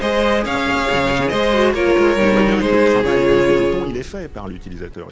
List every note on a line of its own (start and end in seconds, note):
0.00 0.44 G#3
0.00 1.53 G#4
0.00 0.43 C5
0.00 0.44 D#5
0.44 0.88 C#4
0.44 1.30 C#5
0.44 1.28 F5
0.90 1.32 C#3
1.28 1.73 G#3
1.28 1.73 C5
1.28 1.72 D#5
1.53 1.75 F#4
1.73 1.95 A#3
1.73 2.17 F4
1.73 2.60 A#4
1.73 2.60 C#5
1.97 2.16 G#3
2.16 2.59 G3
2.16 3.04 D#4
2.60 3.04 G#3
2.60 3.94 G#4
2.60 3.04 C5
3.04 3.92 C#3
3.04 3.91 F4
3.04 3.91 C#5